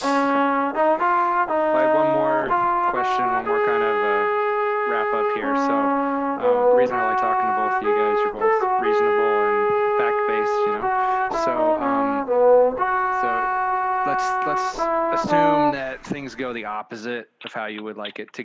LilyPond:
\new Staff \with { instrumentName = "trombone" } { \time 4/4 \tempo 4 = 122 cis'4. dis'8 f'4 dis'4~ | dis'4 f'4 fis'4 gis'4~ | gis'2. cis'4~ | cis'4 b4 fis'2 |
gis'4 a'8 fis'8 gis'2~ | gis'2 fis'4 e'8 dis'8 | cis'4 b4 fis'2~ | fis'2 e'4 d'4 | }